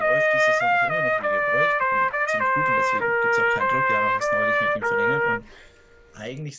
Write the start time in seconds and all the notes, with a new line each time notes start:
0.00 D#5
0.60 F5
0.89 D#5
1.22 D5
1.79 C5
2.12 D5
2.26 D#5
2.39 C5
3.00 A#4
3.59 C5
4.20 D5
4.82 A#4